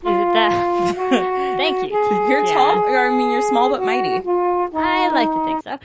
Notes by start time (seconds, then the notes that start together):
0.03 F4
0.94 F#4
1.89 G#4
3.75 F#4
4.21 F4
4.70 D#4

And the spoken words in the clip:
Is it that? Thank you. You're Yeah. tall. I mean, you're small but mighty. I like to think so.